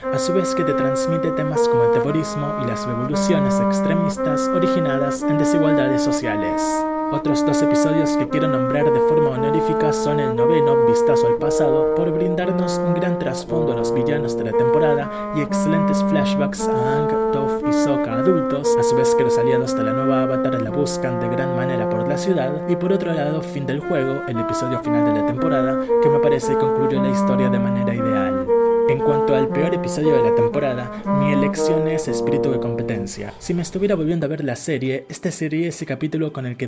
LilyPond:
\new Staff \with { instrumentName = "bassoon" } { \time 4/4 \tempo 4 = 58 c'4. ais8 gis4 g4 | c'4 d'4 dis'4 d'4 | c'8 ais8 a4 ais4 dis4 | f4 ais,4 ais8 gis8 g4 |
a4 d'8 c'8 ais4 c'4 | f2. f'8 e'8 | d'8 c'8 ais8 a8 g4 c'8 ais8 | a8 f8 ais8 gis8 g8 dis8 ais,4 | }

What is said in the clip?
a su vez que te transmite temas como el terrorismo y las revoluciones extremistas originadas en desigualdades sociales. Otros dos episodios que quiero nombrar de forma honorífica son el noveno, Vistazo al pasado, por brindarnos un gran trasfondo a los villanos de la temporada y excelentes flashbacks a Ang, Toph y Sokka adultos, a su vez que los aliados de la nueva Avatar la buscan de gran manera por la ciudad, y por otro lado, Fin del Juego, el episodio final de la temporada, que me parece concluyó la historia de manera ideal. En cuanto al peor episodio de la temporada, mi elección es Espíritu de Competencia. Si me estuviera volviendo a ver la serie, este sería ese capítulo con el que